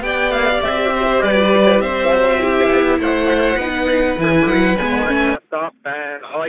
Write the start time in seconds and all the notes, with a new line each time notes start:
0.00 B3 G4 D5 G5
0.31 F5
0.63 C4 E5
0.94 C5
1.22 G3 B4 D5
1.80 C4 C5 E5
2.38 E4 G4
2.70 B3
2.99 A3 C5 F#5
3.56 B3 D#4 B4
4.17 E3 E4 G#5
4.46 F#3 F#5
4.77 G#3 B3 G#5
5.06 A3 C#4